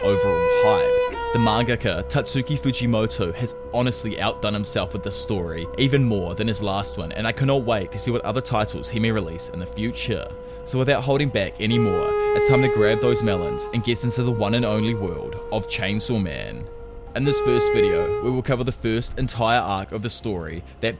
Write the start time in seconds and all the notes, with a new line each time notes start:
0.00 B4
1.13 A#4
1.67 B4
11.70 G#4
13.90 A#4
17.22 G#4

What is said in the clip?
overall hype. The mangaka Tatsuki Fujimoto has honestly outdone himself with this story, even more than his last one, and I cannot wait to see what other titles he may release in the future. So without holding back anymore, it's time to grab those melons and get into the one and only world of Chainsaw Man. In this first video, we will cover the first entire arc of the story, that